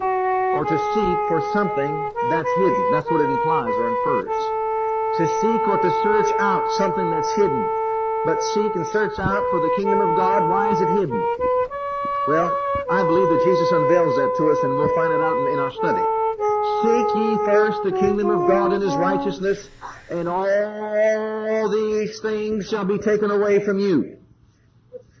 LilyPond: \new Staff \with { instrumentName = "saxophone" } { \time 4/4 \tempo 4 = 99 fis'4 gis'2~ gis'8 ais'8 | b'4 ais'4 b'4 a'4~ | a'1~ | a'2.~ a'16 b'8.~ |
b'16 a'2 ais'8 b'8 cis''8.~ | cis''4~ cis''16 b'2~ b'8.~ | b'2 a'4 gis'4~ | gis'4. fis'8 f'4 cis'4 | }